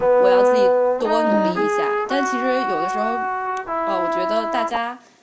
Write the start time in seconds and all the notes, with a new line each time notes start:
0.00 B3
1.05 D#4
1.55 G#4
2.09 F#4
3.67 E4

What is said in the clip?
我要自己多努力嗯一下。但其实有的时候，呃，我觉得大家